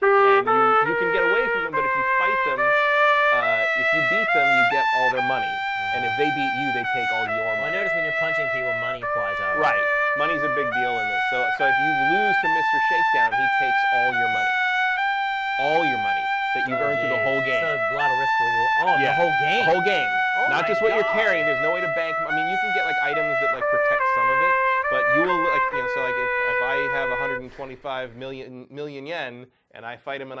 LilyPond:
\new Staff \with { instrumentName = "trumpet" } { \time 4/4 \tempo 4 = 70 g'8 a'8 ais'4 c''4 d''4 | e''4 f''8 a''8 g''2 | fis''8 e''2 d''4.~ | d''8 fis''4 g''4 a''4 g''8~ |
g''8 fis''4 g''2 e''8~ | e''4 a''4 g''4 fis''4 | e''2 fis''4 e''8 d''8 | c''4 d''8 c''8 b'2 | }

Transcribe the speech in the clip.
and you you can get away from them, but if you fight them. Uh, if you beat them, you get all their money, and if they beat you, they take all your money. Well, I notice when you're punching people, money flies out. Right. Money's a big deal in this. So so if you lose to Mr. Shakedown, he takes all your money. All your money that you've Oh, earned through the whole game. So a lot of risk reward. Oh, yeah. the whole game. Whole game. Oh Not just what you're carrying. There's no way to bank. I mean, you can get like items that like protect some of it, but you will like you know. So like if if I have 125 million million yen and I fight him and